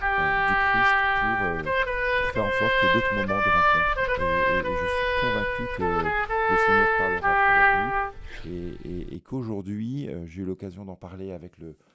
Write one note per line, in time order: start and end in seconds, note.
0.00 1.63 G4
1.65 1.86 C5
1.86 2.32 B4
2.34 3.27 C5
3.27 3.96 D5
3.96 4.07 C5
4.08 4.18 B4
4.18 4.63 C5
4.63 5.79 B4
5.80 6.03 A4
6.03 6.26 G#4
6.29 7.21 A4
7.21 8.14 G4